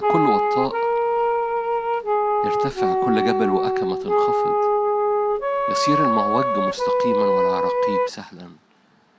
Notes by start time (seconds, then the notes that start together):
0.00 G#4
0.70 A#4
2.02 G#4
2.72 F#4
4.05 G#4
5.39 C#5
6.77 B4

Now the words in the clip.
كل وطاء يرتفع كل جبل وأكمة تنخفض. يصير المعوج مستقيما والعراقيب سهلا.